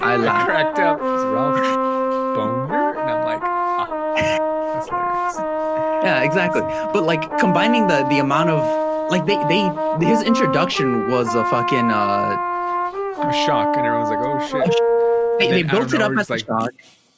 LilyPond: \new Staff \with { instrumentName = "trombone" } { \time 4/4 \tempo 4 = 123 g'8 f'8 dis'8 d'8 c'2~ | c'4. d'8 dis'4 f'4 | dis'2 f'4 dis'4~ | dis'2. d'4~ |
d'4 dis'2 d'4 | dis'8 d'8 c'4 g'4 f'4~ | f'2~ f'8 g'8 d'4~ | d'4.~ d'16 c'16 ais2 | }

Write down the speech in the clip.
I I laughed. cracked up. It's Ralph Bohner, and I'm like, ah, that's hilarious. Yeah, exactly. But like combining the the amount of like they they his introduction was a fucking uh A shock, and everyone's like, oh shit. Sh- they, they built it up as like shock.